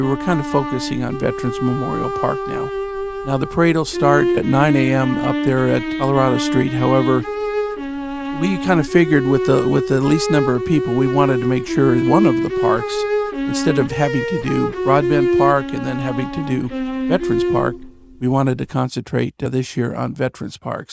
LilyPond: \new Staff \with { instrumentName = "viola" } { \time 4/4 \tempo 4 = 108 d'2 g'2~ | g'2. f'4 | dis'4 d'4 dis'4 d'4 | dis'4 gis'4 cis'2 |
fis'2 gis'4 fis'4~ | fis'4 e'4. fis'8 gis'4 | cis'4 ais'4 gis'8 fis'8 f'4 | cis'2 c'4 f'4 | }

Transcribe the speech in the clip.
We're kind of focusing on Veterans Memorial Park now. Now, the parade will start at 9 a.m. up there at Colorado Street. However, we kind of figured with the with the least number of people, we wanted to make sure one of the parks, instead of having to do Broadbent Park and then having to do Veterans Park, we wanted to concentrate uh, this year on Veterans Park.